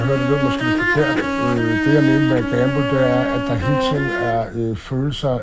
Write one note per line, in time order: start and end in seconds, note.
0.00 0.59 C#4
0.59 0.78 D#4
0.78 0.98 F4
0.98 1.18 D#4
1.20 1.56 C#4
1.56 2.36 D#4
2.39 3.59 C#4
3.61 3.96 C4
3.96 4.36 F4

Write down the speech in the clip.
hørt, det lød måske lidt forkert. Øh, det, jeg mente med gamble, det er, at der hele tiden er øh, følelser,